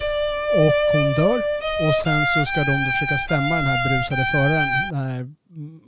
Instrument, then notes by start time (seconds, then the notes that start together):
violin
0.00 D5
1.60 D#5
2.05 F5
2.45 G5
3.28 F5
4.10 G5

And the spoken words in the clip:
Och hon dör. Och sen så ska de då försöka stämma den här berusade föraren. Den här